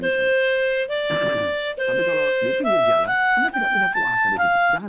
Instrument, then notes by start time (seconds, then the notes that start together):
clarinet
0.01 C5
0.88 D5
1.77 C5
2.63 E5
3.06 F#5
3.52 G5
3.93 A5
4.37 F5